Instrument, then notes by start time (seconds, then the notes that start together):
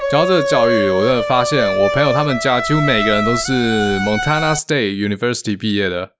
violin
0.00 C#5
1.14 D5
2.29 E5
3.44 F#5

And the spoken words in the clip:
讲到这个教育，我真的发现我朋友他们家几乎每个人都是 Montana State University 毕业的。